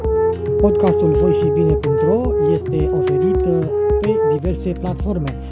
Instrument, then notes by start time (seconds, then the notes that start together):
horn
0.00 A4
0.37 G#4
1.83 A4
2.23 G#4
2.60 F#4
3.66 G#4
4.05 A4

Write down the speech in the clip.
Podcastul voifibine.ro este oferit uh, pe diverse platforme,